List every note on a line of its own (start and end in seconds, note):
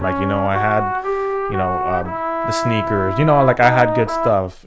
0.00 0.51 C#4
0.53 1.04 F#4
1.04 1.53 G4
1.53 2.04 F#4
2.05 3.57 E4
3.62 4.06 D#4
4.06 4.32 E4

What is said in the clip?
Like you know, I had, you know, um, the sneakers. You know, like I had good stuff.